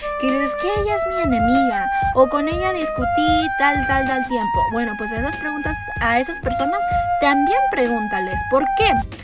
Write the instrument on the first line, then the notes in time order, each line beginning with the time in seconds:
flute
0.01 D5
0.87 E5
1.29 F5
1.71 G5
2.15 D#5
3.01 F5
3.41 G5
4.29 A#5
4.70 G#5
6.44 F5
7.29 G5
7.70 G#5
8.59 G5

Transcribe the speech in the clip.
que dices que ella es mi enemiga o con ella discutí tal, tal, tal tiempo. Bueno, pues a esas preguntas, a esas personas también pregúntales. ¿Por qué?